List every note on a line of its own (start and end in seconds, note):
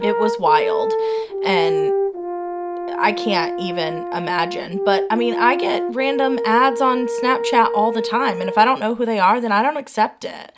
0.00 0.42 A#4
0.44 1.29 A4
1.30 2.13 G4
2.13 4.69 F4
4.69 5.09 G4
5.09 5.95 F4
5.95 8.80 A#4